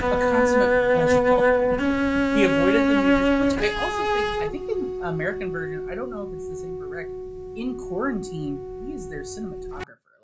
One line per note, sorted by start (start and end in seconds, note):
0.00 1.79 B3
1.79 3.58 C#4
3.58 4.48 G#4
4.48 9.83 F#4